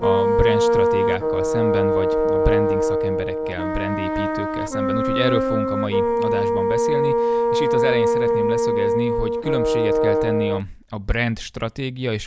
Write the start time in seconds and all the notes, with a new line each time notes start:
0.00 A#3
1.19 D#3
3.57 D#4
4.70 C4
5.90 A#3
9.42 D#3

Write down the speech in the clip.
a brand stratégákkal szemben, vagy a branding szakemberekkel, brandépítőkkel szemben. Úgyhogy erről fogunk a mai adásban beszélni, és itt az elején szeretném leszögezni, hogy különbséget kell tenni a, a brand stratégia és